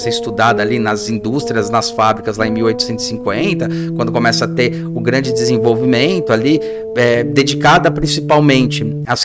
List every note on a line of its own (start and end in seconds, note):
0.00 0.45 A#3
0.45 1.39 G#3
1.39 2.34 A#3
2.38 3.32 B3
3.32 5.23 E3
5.23 7.14 A3
7.15 9.05 D3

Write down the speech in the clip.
a ser estudada ali nas indústrias, nas fábricas, lá em 1850, quando começa a ter o grande desenvolvimento ali, é, dedicada principalmente às